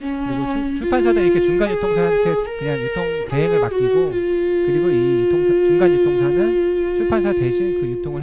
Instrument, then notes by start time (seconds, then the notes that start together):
viola
0.00 C#4
0.83 F4
1.65 G#4
2.46 A#4
3.30 G#4
3.70 F#4
4.11 F4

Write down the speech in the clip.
그리고 출, 출판사들은 이렇게 중간 유통사한테 그냥 유통 대행을 맡기고 그리고 이 유통사 중간 유통사는 출판사 대신 그 유통을